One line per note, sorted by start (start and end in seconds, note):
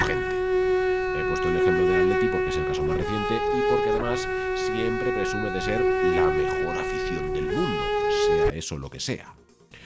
0.00 3.00 F#4
3.00 4.00 G#4
4.00 7.49 F#4
7.49 8.49 G#4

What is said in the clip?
gente. He puesto el ejemplo del Atleti porque es el caso más reciente y porque además siempre presume de ser la mejor afición del mundo, sea eso lo que sea.